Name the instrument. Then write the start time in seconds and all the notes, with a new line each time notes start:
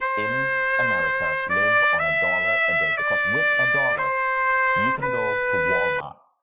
trumpet
0.00 C5
1.49 D5
1.99 E5
2.97 D5
3.98 C5
5.01 B4